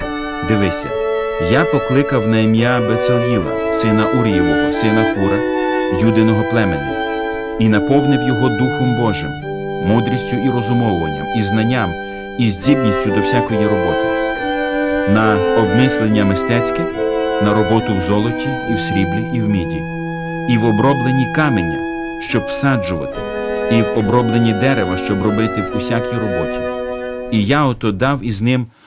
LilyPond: <<
  \new Staff \with { instrumentName = "violin" } { \time 4/4 \tempo 4 = 70 fis''4 e''2 d''4 | e''4 fis''8 g''8 a''4 g''4~ | g''4 fis''2 g''4~ | g''2~ g''8. e''8 a''8 g''16~ |
g''4.~ g''16 fis''4 e''4 fis''16~ | fis''4~ fis''16 g''4. gis''4~ gis''16~ | gis''2. dis''4 | fis''4. e''8 dis''2 | }
  \new Staff \with { instrumentName = "horn" } { \time 4/4 d''4 cis''2 b'4 | a'2 b'2 | a'2. b'4~ | b'2~ b'8. g'4 c''16~ |
c''8. b'4 a'4 g'4 c''16~ | c''8. b'2.~ b'16~ | b'2 cis''4 gis'4 | fis'1 | }
  \new Staff \with { instrumentName = "cello" } { \time 4/4 a'2. fis'4 | e'4 d'8 e'8 fis'4 e'4~ | e'4 d'2.~ | d'2~ d'8. c'8 d'8 e'16~ |
e'8. d'4 c'8 d'8 e'4~ e'16~ | e'8. dis'4 e'2~ e'16~ | e'2. b4 | cis'2 b2 | }
  \new Staff \with { instrumentName = "tuba" } { \time 4/4 d'4 a2 b4 | cis'4 d'4 dis'4 e'4 | cis'4 d'4 d4 g4~ | g2~ g8. c'8 b8 a16~ |
a8. d'4 a8 b8 c'8 b8 a16~ | a8. b4 e2~ e16~ | e4 e'4 cis'4 gis4 | ais2 b2 | }
>>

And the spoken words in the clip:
Дивися, я покликав на ім'я Бецельїла, сина Урієвого, сина Хура, юдиного племени, і наповнив його Духом Божим, мудрістю і розумовуванням, і знанням, і здібністю до всякої роботи, на обмислення мистецьке, на роботу в золоті, і в сріблі, і в міді, і в оброблені каменя, щоб всаджувати, і в оброблені дерева, щоб робити в усякій роботі. І я ото дав із ним